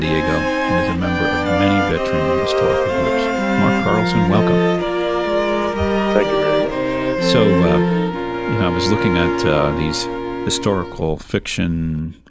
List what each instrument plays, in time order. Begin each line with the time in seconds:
0.00 cello C4, viola D#4, violin C5 G#5
0.98 cello B3, viola D4, violin D5 G5
1.45 violin F5
1.92 cello C4, viola G4, violin C5 D#5
2.38 cello A#3
2.87 cello A3, viola C4, violin F5
3.37 cello G3
3.83 cello F3, viola F4, violin A#4
4.31 violin A4 D#5
4.78 cello A#3, violin A#4 D5
5.24 cello G#3
5.72 cello G3, viola G4, violin D#5
6.21 cello D#3, violin D5
6.69 cello C3, viola D#4, violin C5
7.16 cello F3, viola C4, violin A4
7.62 viola F4, violin A#4
7.90 viola D#4
8.11 cello A#2, viola C#4, violin F4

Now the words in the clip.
Diego and is a member of many veteran and historical groups. Mark Carlson, welcome. Thank you very much. So, uh, you know, I was looking at uh, these historical fiction,